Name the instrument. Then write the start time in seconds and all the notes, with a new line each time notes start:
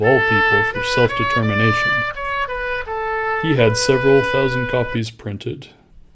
oboe
0.03 A4
0.74 B4
1.08 C#5
1.42 D5
2.15 C#5
2.48 B4
2.86 A4
3.57 B4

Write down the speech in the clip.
all people for self determination. He had several thousand copies printed,